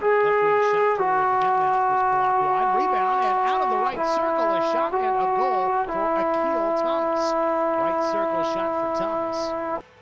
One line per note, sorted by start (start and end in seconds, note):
0.00 0.98 G#4
0.98 3.93 F#4
3.96 4.91 E4
4.91 5.87 F#4
5.87 9.80 E4